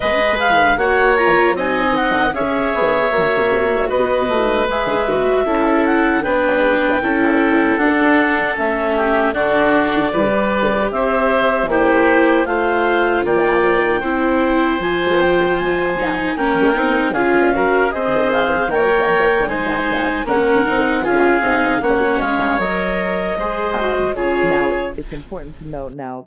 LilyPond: <<
  \new Staff \with { instrumentName = "clarinet" } { \time 4/4 \tempo 4 = 77 dis''8 f''8 fis''8 ais''8 gis''8 fis''8 e''4~ | e''4 dis''4 e''4. fis''8 | g''2 fis''4 e''4 | d''2 e''4 c''4 |
f''4 g''2 gis''8 g''8 | gis''4 g''4 f''4 dis''8 f''8 | g''4 gis''4 fis''4 f''4 | fis''8 f''8 dis''2 cis''4 | }
  \new Staff \with { instrumentName = "oboe" } { \time 4/4 b'4 cis''4 dis''4 cis''4~ | cis''4 b'2 a'4 | b'4 a'2~ a'8 g'8 | fis'4 b'4 c''4 g'4 |
c''4 d''4 c''2~ | c''4 ais'4 gis'8 ais'8 c''4 | cis''4 c''4 ais'4 gis'4 | cis''2 c''4 gis'4 | }
  \new Staff \with { instrumentName = "viola" } { \time 4/4 gis'4 fis'8 f'8 dis'4 gis'4 | fis'2 gis'8 fis'8 e'4 | d'4 e'4 d'4 cis'4 | d'4 g'2 e'4 |
f'2 e'4 f'4~ | f'8 dis'8 cis'8 dis'8 f'8 fis'8 gis'4 | ais'4 dis'4 cis'8 dis'8 f'8 dis'8 | cis'4 ais'4 gis'8 fis'8 f'4 | }
  \new Staff \with { instrumentName = "bassoon" } { \time 4/4 gis4 ais4 c'4 cis'8 b8 | ais4 b8 a8 gis4 cis'4 | b4 cis'4 d'4 a4 | d4 g4 c'4 ais4 |
a4 ais4 c'4 f4~ | f4 ais8 c'8 cis'4 c'4 | ais4 gis4 ais8 c'8 cis'8 c'8 | ais8 gis8 fis4 gis4 cis4 | }
>>